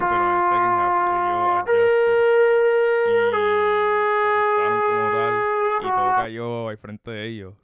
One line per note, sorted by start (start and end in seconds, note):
0.00 1.66 F4
1.66 3.32 A#4
3.32 5.82 G#4
5.82 6.24 F#4